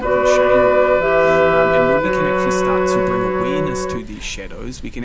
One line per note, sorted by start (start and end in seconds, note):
0.00 0.99 B3
0.00 1.00 F#4
0.00 4.00 B4
0.00 1.00 D5
0.99 1.99 E3
0.99 2.00 G4
0.99 2.00 E5
2.02 4.02 F#3
2.02 4.03 F#4
2.02 4.02 C#5